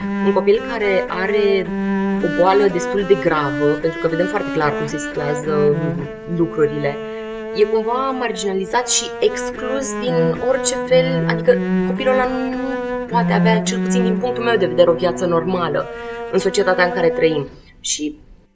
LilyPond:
\new Staff \with { instrumentName = "cello" } { \time 4/4 \tempo 4 = 110 g4 c'8 b8 a4 g4 | d'8 cis'8 b8 c'8 d'4 e'8 d'8 | cis'8 a8 d'8 b8 g8 e8 a4~ | a1 |
ais4 b8 a8 gis8 e8 b4 | e4 fis4 gis8 ais8 b4 | f4 fis4 b,2~ | b,4 ais4 b2 | }